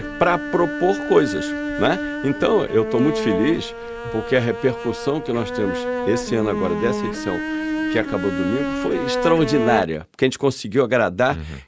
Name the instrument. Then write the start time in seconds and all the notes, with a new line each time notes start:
cello
0.00 D4
2.67 A3
3.55 A#3
5.36 B3
6.26 G#3
7.14 D#4
8.04 C#4
8.91 B3
9.38 A3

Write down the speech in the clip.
para propor coisas. Né? Então eu estou muito feliz porque a repercussão que nós temos esse ano agora dessa edição que acabou domingo foi extraordinária, porque a gente conseguiu agradar uhum.